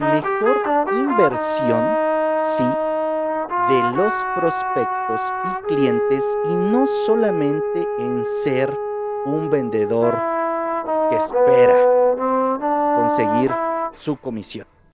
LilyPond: \new Staff \with { instrumentName = "trombone" } { \time 4/4 \tempo 4 = 138 dis'8 g'8 gis'8 d'8 g'8 f'8 dis'4~ | dis'1 | f'4 fis'2.~ | fis'4 gis'2.~ |
gis'1~ | gis'2. e'4~ | e'4 dis'4 b2 | c'4 d'2 e'4 | }